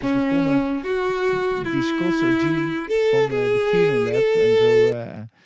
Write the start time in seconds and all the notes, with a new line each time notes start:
0.01 C#4
0.83 F#4
1.64 E4
2.88 A4
3.30 G#4
4.11 A4